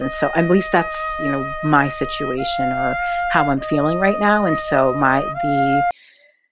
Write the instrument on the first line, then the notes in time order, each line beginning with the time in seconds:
flute
0.00 D#5
2.37 F5
3.56 D#5
5.34 F5